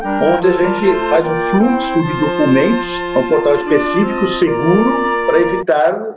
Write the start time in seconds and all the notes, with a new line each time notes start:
0.00 G3 D4 A#4 G5
0.22 E4
0.38 F3 F4 A4 A5
0.61 G3 A#4
0.80 A3 C5
1.21 A#3 D5 G5
1.59 C4 E4 C5
2.01 F3 F4 A5
3.23 F4
3.64 D4 D5
4.00 C4
4.06 D#5
4.44 A#3 D5 A#5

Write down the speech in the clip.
onde a gente faz o fluxo de documentos, é um portal específico, seguro, para evitar